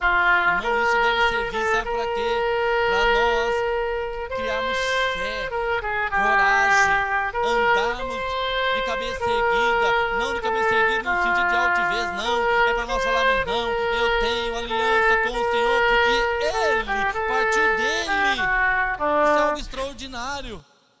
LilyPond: \new Staff \with { instrumentName = "oboe" } { \time 4/4 \tempo 4 = 98 f'4 ais'4. a'8 ais'4~ | ais'2. c''4~ | c''4 ais'8 gis'8 g'2 | ais'4 c''2 ais'4~ |
ais'4 a'4 f'2 | ais'4 c''4 ais'2 | a'4 ais'2 a'8 g'8 | a'4. g'8 fis'4 d'4 | }